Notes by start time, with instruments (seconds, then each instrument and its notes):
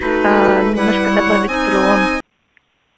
0.00 bassoon A3, clarinet D#4, viola F#4, violin B4
0.72 bassoon G3, clarinet E4, viola B4, violin F#5
1.12 viola C#5
1.46 bassoon C4, clarinet D#4, viola D#5, violin G#5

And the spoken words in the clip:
э, немножко добавить про э,